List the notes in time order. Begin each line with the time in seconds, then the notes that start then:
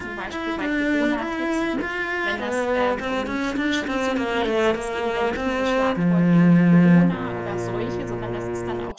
0.00 F4
0.31 E4
0.59 D4
1.18 E4
1.81 F4
2.38 B3
2.99 C4
3.26 C#4
3.56 D4
3.87 C4
4.16 A#3
4.46 A3
4.74 A#3
5.36 C4
5.96 F3
7.11 A#2